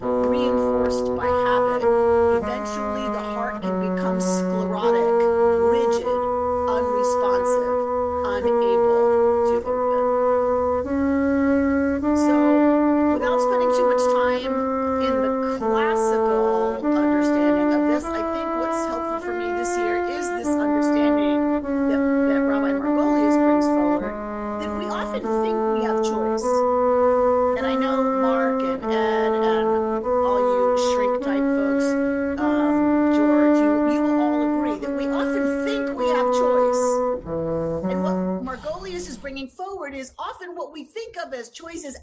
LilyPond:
\new Staff \with { instrumentName = "bassoon" } { \time 4/4 \tempo 4 = 50 b,4 b8 ais8 gis4 fis4 | ais4 b2 ais4 | b4 cis'4 d'4 b4 | c'4 a4 d'4 e'4 |
f'4 d'4 cis'4 d'4 | gis4 a4 b4 c'4 | a4 b4 cis'4 d'4~ | d'4 cis'4 b4 e8 fis8 | }